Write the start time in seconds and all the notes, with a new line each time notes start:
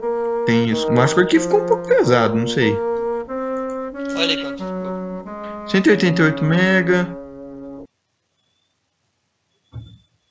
0.00 A#3
0.70 D#3
1.33 F3
2.00 A#2
2.59 A#3
3.27 C4
3.92 C#4
4.58 F#3
5.24 G#3
5.86 C#3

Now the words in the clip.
tem isso? Mas acho que o arquivo ficou um pouco pesado, não sei. Olha aí quanto ficou. 188 mega.